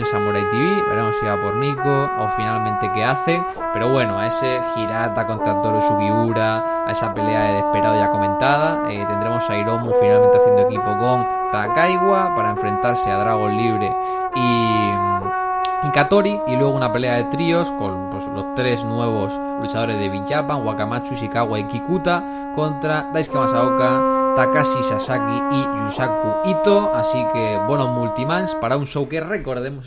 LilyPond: \new Staff \with { instrumentName = "trombone" } { \time 4/4 \tempo 4 = 67 gis'2 fis'2 | e'2 d'4 e'4 | d'2 e'4 b4 | fis'4 f'4 fis'2 |
f'4 fis'4 dis'4 cis'4~ | cis'1~ | cis'2 c'2 | cis'4 dis'2. | }